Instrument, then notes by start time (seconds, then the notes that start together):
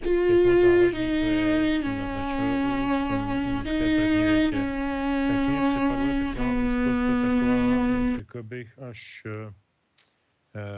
viola
0.04 F4
0.93 D#4
1.82 C#4
3.64 D#4
4.52 C#4
6.37 B3